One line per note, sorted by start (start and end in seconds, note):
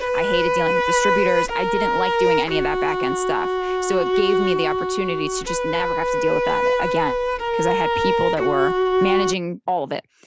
0.00 1.48 B4
1.48 2.46 A#4
2.49 5.44 F#4
5.45 7.38 B4
7.38 8.37 A#4
8.39 9.34 F#4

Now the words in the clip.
I hated dealing with distributors. I didn't like doing any of that back end stuff. So it gave me the opportunity to just never have to deal with that again because I had people that were managing all of it,